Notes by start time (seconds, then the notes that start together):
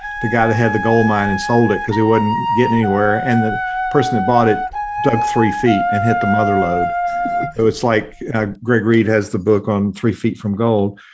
0.00 G#5
1.90 A#5
2.81 F#5
4.73 G#5
5.65 F5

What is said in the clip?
the guy that had the gold mine and sold it because he wasn't getting anywhere. And the person that bought it dug three feet and hit the mother lode. So it's like uh, Greg Reid has the book on three feet from gold